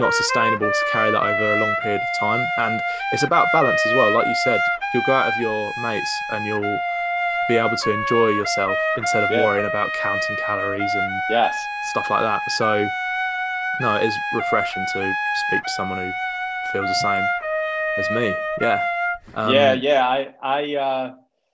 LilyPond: \new Staff \with { instrumentName = "trumpet" } { \time 4/4 \tempo 4 = 100 ais'8 c''8 d''4 e''4 f''4~ | f''4 g''8 f''8 dis''4 f''4 | g''4 gis''2 f''4~ | f''4 cis''4 f''8 dis''8 f''8 fis''8 |
dis''2 f''8 fis''8 gis''4~ | gis''4 fis''2 gis''4 | f''8 fis''8 gis''4 fis''2 | f''4 dis''2 f''4 | }